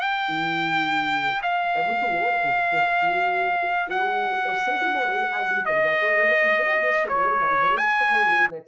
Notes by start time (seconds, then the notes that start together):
0.00 G5
1.42 F5
3.90 F#5
5.65 D#5
7.08 C#5
7.77 G#5